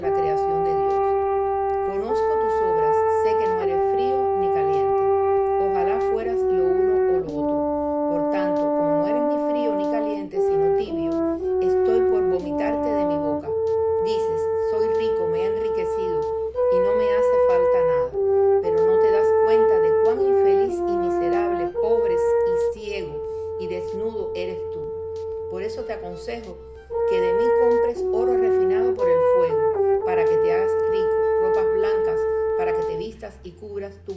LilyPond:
\new Staff \with { instrumentName = "horn" } { \time 4/4 \tempo 4 = 58 g'2 a'4. g'8~ | g'2 fis'4 d'4~ | d'2 g'8 e'8 fis'4 | d'4 a'2. |
b'4. g'8 a'4. g'8 | f'4 ais'4 a'2~ | a'2 ais'4 fis'4 | b'8 a'16 g'16 a'2. | }